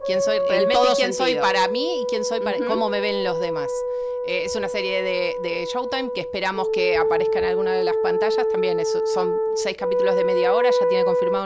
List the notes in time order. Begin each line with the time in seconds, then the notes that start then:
0.00 C#5
1.07 B4
6.53 A4
9.79 B4